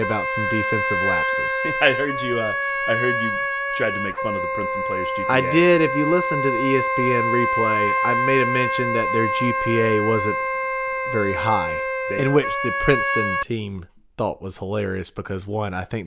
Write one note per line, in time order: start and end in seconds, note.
0.01 2.06 C5
2.06 4.13 C#5
4.16 12.41 C5
12.41 13.43 C#5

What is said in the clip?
about some defensive lapses. I heard you. Uh, I heard you tried to make fun of the Princeton players' GPA. I did. If you listen to the ESPN replay, I made a mention that their GPA wasn't very high, They- in which the Princeton team thought was hilarious because one, I think